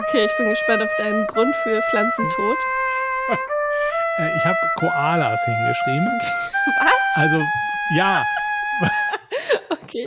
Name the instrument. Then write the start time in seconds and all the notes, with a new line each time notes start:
trumpet
0.00 D#5
1.34 E5
2.17 C5
3.48 D5
3.91 E5
4.79 F5
6.52 G5
7.38 G#5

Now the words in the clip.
Okay, ich bin gespannt auf deinen Grund für Pflanzentod. Äh, ich habe Koalas hingeschrieben. Okay. Was? Also, ja. Okay.